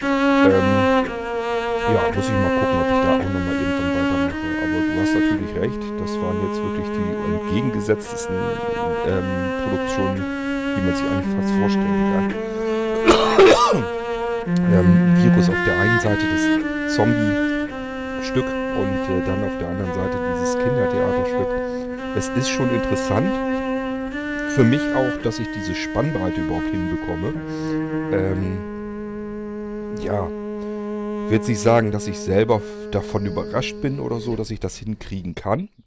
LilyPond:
\new Staff \with { instrumentName = "cello" } { \time 4/4 \tempo 4 = 56 cis'8 c'8 ais4 c'4 cis'4 | dis'4 gis2~ gis8 ais8~ | ais8 c'4 cis'4 g4 a8~ | a8 ais4 f4 f'8 dis'8 d'8~ |
d'8 c'2 b4.~ | b8 c'2 d'4 dis'8~ | dis'4. dis4 gis4.~ | gis1 | }